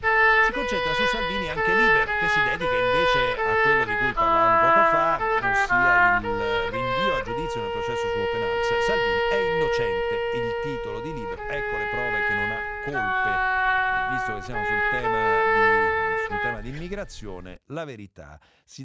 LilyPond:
\new Staff \with { instrumentName = "oboe" } { \time 4/4 \tempo 4 = 116 a'4 b'2 a'4 | gis'4 b'4. a'4 gis'8 | e'2 a'8 g'8 f'4 | ais'4 c''4 ais'2~ |
ais'1~ | ais'2 gis'2~ | gis'4 fis'2. | gis'4 a'2~ a'8 gis'8 | }